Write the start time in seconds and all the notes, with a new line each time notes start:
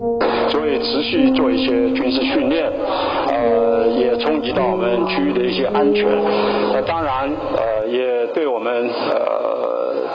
0.00 A#3
1.15 C4
2.26 C#4
3.40 A#3
4.55 F#3
5.68 G#3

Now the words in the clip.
所以持续做一些军事训练，呃，也冲击到我们区域的一些安全。呃，当然，呃，也对我们呃。